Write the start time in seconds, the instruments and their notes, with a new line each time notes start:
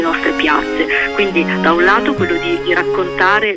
0.00 cello A#3, viola C#4, violin C#5 F#5
0.47 cello C4, viola D#4, violin G#4
0.89 viola C#4, cello C#4, violin F5
1.29 cello F#3, violin A#4 D#5
1.73 cello G#3, viola C4, violin G#4
2.16 cello C#3, viola C#4, violin F5
2.60 violin G#4
3.03 violin C#5